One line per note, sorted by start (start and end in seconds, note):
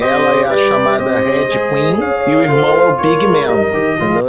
0.00 0.49 C4
0.00 1.48 G4
0.00 0.48 C5
0.00 0.47 D#5
0.48 0.98 G3
0.48 0.97 B4
0.48 0.98 D5
0.98 1.46 C4
0.98 1.99 C5
0.98 1.97 D#5
1.46 1.96 G#3
1.46 2.47 G#4
1.97 2.46 C#4
1.97 2.49 C#5
1.97 2.96 F5
2.46 2.96 A3
2.46 3.46 F4
2.46 2.99 C5
2.96 3.21 A#3
2.96 3.98 A#4
2.96 3.46 C#5
3.21 3.46 G#3
3.46 3.72 G3
3.46 3.71 D#4
3.46 4.21 D#5
3.73 3.97 D#3
3.73 3.98 G4
3.97 4.21 F3
3.97 4.21 F4
3.97 4.21 G#4